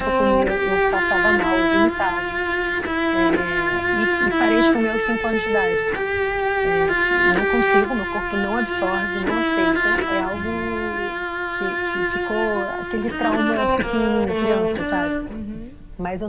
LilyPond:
\new Staff \with { instrumentName = "cello" } { \time 4/4 \tempo 4 = 126 c'4 g'4 f'4 e'4 | f'2 e'4 f'4~ | f'4 e'4 a'2~ | a'8 g'2 f'4 g'8~ |
g'8 f'2. e'8~ | e'8 f'8 e'8 f'2~ f'8~ | f'2.~ f'8 dis'8 | d'8 c'8 ais4 a4 d'4 | }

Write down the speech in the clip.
que eu comia, eu passava mal, eu vomitava. É, uhum. e, e, parei de comer aos 5 anos de idade. É, não consigo, meu corpo não absorve, não aceita. É algo uhum. que, que ficou aquele trauma pequenininho, criança, sabe? Uhum. Mas eu